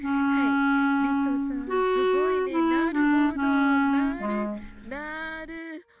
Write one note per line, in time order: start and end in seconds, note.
0.00 1.66 C#4
1.67 2.49 F#4
2.50 2.91 E4
2.91 3.32 D4
3.34 4.16 C#4
4.17 4.58 G#3